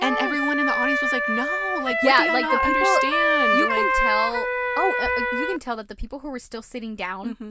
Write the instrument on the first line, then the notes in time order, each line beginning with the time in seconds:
trumpet
0.01 D5
1.85 E5
2.49 C5
3.10 D5
3.69 C5
4.33 B4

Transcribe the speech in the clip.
and everyone in the audience was like, "No, like, Yeah, what do like, the not people- understand?" you like, can tell. Oh, uh, uh, you can tell that the people who were still sitting down, Mhm.